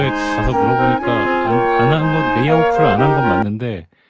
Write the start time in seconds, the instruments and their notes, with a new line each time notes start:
0.00 bassoon G#3, clarinet D#4, oboe C5, flute G#5
0.49 bassoon A#3, clarinet C#4, oboe A#4, flute G5
0.76 bassoon C4, clarinet D#4
0.96 bassoon C#4, clarinet F4, oboe G#4, flute G#5
1.23 bassoon C4
1.45 bassoon A#3, oboe C#5, flute G5
1.97 bassoon G#3, clarinet D#4, oboe C5, flute G#5
2.46 bassoon A#3, clarinet A#4, oboe C#5, flute F5
2.74 clarinet G#4, oboe C5
2.95 bassoon D#4, clarinet G4, oboe A#4, flute G5
3.20 bassoon C#4, clarinet F4